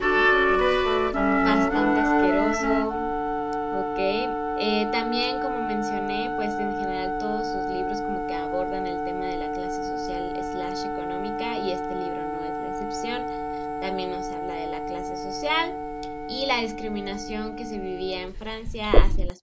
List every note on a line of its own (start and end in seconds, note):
0.00 0.29 D4
0.00 1.13 F#4
0.00 0.58 A4
0.00 1.13 D5
0.30 0.56 C#4
0.56 0.83 B3
0.56 1.13 B4
0.83 1.12 A3
1.13 1.41 G3
1.13 1.70 C#4
1.13 18.27 A4
1.13 1.70 E5
1.41 1.70 F#3
1.70 2.00 E3
1.70 2.55 D4
1.70 2.27 F#5
2.00 2.28 D3
2.28 2.87 A3
2.28 2.85 E5
2.60 2.86 C#4
2.86 18.29 D3
2.86 18.29 D4
2.86 18.30 F#5